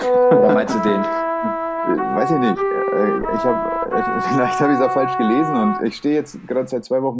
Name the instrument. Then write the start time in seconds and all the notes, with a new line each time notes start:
trombone
0.00 B3
0.69 E4
1.97 F#4
2.57 G4
3.23 E4
3.91 F#4